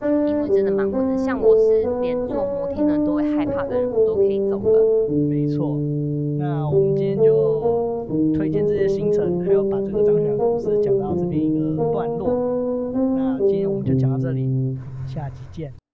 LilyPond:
\new Staff \with { instrumentName = "tuba" } { \time 4/4 \tempo 4 = 130 d'4 g4 c'4 a4 | b4 cis'4 d'4. cis'8 | b8 a8 g4 a4 d4~ | d2~ d8 g4 a8~ |
a8 ais4 dis4 gis8 g8 gis8 | f8 g4 gis4 ais8 gis8 g8 | f8 dis4 ais4 b4. | c'4 g4 c2 | }